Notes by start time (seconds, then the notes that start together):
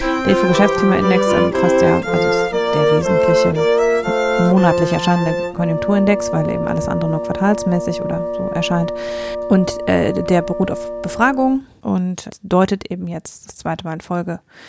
0.00 C4 E4 C5 G5
0.26 F4
0.49 E3 G4
0.74 F3
1.00 G3 B4 D5
1.25 F4
1.49 C3 E4 G4 C5
1.99 F3 F4 A4 F5
2.50 A#3 A#4 D5
3.01 A3 C5
3.53 A#3 A#4 D5
3.78 E5
4.02 A3 C5 F5
4.54 F3 A5
5.53 A#3 D5 A#5